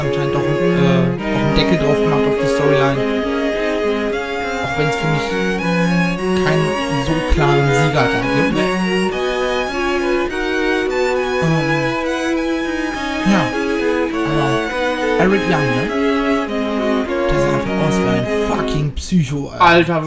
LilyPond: <<
  \new Staff \with { instrumentName = "violin" } { \time 4/4 \tempo 4 = 102 cis''2 dis''2 | cis''4 dis''2 f''4~ | f''4 fis''8 gis''4 ais''4.~ | ais''8 f''4 fis''8 gis''8 ais''4 gis''8~ |
gis''4. fis''4 a''8 gis''4~ | gis''8 fis''8 gis''2. | fis''2 gis''4 e''4 | dis''4 cis''4 dis''2 | }
  \new Staff \with { instrumentName = "violin" } { \time 4/4 gis'2 ais'4 gis'4~ | gis'8 g'8 gis'2. | ais'4. b'8 cis''2~ | cis''8 gis'4 ais'8 b'8 cis''8 ais'8 dis''8~ |
dis''8 cis''8 b'8 ais'4 b'4.~ | b'2 dis''4 gis'4 | cis''4 b'8 a'8 gis'2~ | gis'8 fis'8 f'4 ais'4 gis'8 fis'8 | }
  \new Staff \with { instrumentName = "viola" } { \time 4/4 f'2 dis'8 cis'8 c'4 | cis'4 c'8 cis'8 dis'8 c'8 cis'4~ | cis'2~ cis'8 fis'4 cis'8 | dis'8 f'8 dis'8 cis'4 fis'4.~ |
fis'8 f'4 fis'2 e'8~ | e'2 dis'4 e'4~ | e'4 dis'2 cis'4 | c'4 cis'2 c'4 | }
  \new Staff \with { instrumentName = "cello" } { \time 4/4 cis8 dis8 f4 g4 gis4 | ais4 gis8 ais8 c'8 gis8 cis'8 c'8 | ais8 gis8 fis8 f4 fis8 gis8 ais8 | b8 cis'8 b8 ais8 gis8 fis4 b8~ |
b8 cis'4 dis'4 b4 e'8~ | e'4. dis'8 cis'8 c'8 cis'8 b8 | a4 b4 c'4 cis'4 | gis4 ais8 gis8 fis4 gis4 | }
>>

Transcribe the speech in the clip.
anscheinend doch äh, auch einen Deckel drauf gemacht auf die Storyline. Auch wenn es für mich keinen so klaren Sieger da gibt. Ne. Ähm, ja, aber Eric Young, ne? Der sah einfach aus wie ein fucking Psycho, Alter. Alter,